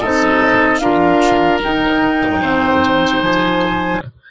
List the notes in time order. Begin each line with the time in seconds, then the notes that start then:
0.00 C4 D#4 A4 D#5
0.78 D4 F4 A#4 F5
1.61 D#4 G5
2.41 C4 C5
3.21 F3 G#5